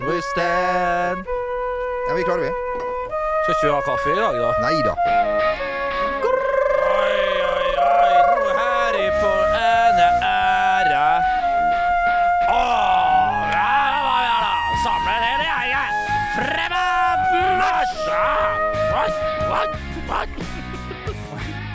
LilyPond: \new Staff \with { instrumentName = "flute" } { \time 4/4 \tempo 4 = 97 cis''2 b'2~ | b'4 dis''4 cis''4 dis''4 | f''8 dis''8 cis''4 c''2~ | c''8 f''4 cis''4 dis''4 f''8~ |
f''8 fis''2 f''4.~ | f''8 fis''4 gis''4 ais''4.~ | ais''4 gis''2 fis''4~ | fis''4 dis''2. | }